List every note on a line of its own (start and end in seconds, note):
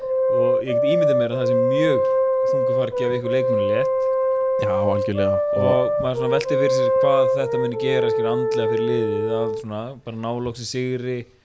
0.00 0.65 C5
0.66 1.30 D5
1.30 2.91 C5
2.91 3.23 B4
3.23 5.13 C5
5.13 6.10 D5
6.13 6.44 A#4
6.44 7.40 C5
7.40 7.73 A#4
7.73 9.67 A4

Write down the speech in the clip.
og ég get ímyndið mér að það sé mjög þungu fargi af ykkur leikmennu létt Já, algjörlega. Og maður svona velti fyrir sér hvað þetta muni gera skilur andlega fyrir liðið. Að svona bara ná loksins sigri